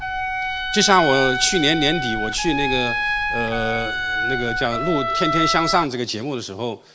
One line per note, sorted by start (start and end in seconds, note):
0.00 2.35 F#5
2.37 3.51 G#5
3.51 4.68 F#5
4.70 5.86 E5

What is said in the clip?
就像我去年年底我去那个呃那个叫录《天天向上》这个节目的时候，